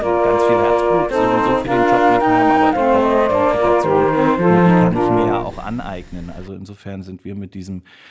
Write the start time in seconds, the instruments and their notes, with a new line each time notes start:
0.00 cello A#3, saxophone F4 A#4, flute D5
1.08 cello C4, saxophone D#4 A4, flute C5
1.66 cello D4, saxophone F4 A#4, flute F5
2.20 saxophone D#4, cello D#4, flute G5
2.71 cello A3, saxophone C4 C5, flute F5
3.01 flute D#5
3.28 cello A#3, saxophone D4, flute D5
3.57 saxophone F4 A#4
3.82 cello D#3, saxophone G4, flute C5
4.14 saxophone C4
4.37 cello F3, saxophone F4 A4
4.65 saxophone D#4
4.91 cello A#2, saxophone D4 F4, flute A#4